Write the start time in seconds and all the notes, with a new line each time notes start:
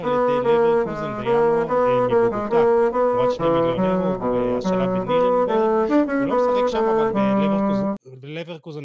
0.02 B3
0.43 A#3
0.85 G#3
1.24 A#3
1.67 B3
2.09 A#3
2.30 G#3
2.49 A#3
2.91 B3
3.38 E3
3.76 F#3
4.19 B2
4.63 F#3
5.05 B3
5.47 A3
5.88 D4
6.06 C#4
6.29 B3
6.71 A3
7.12 G3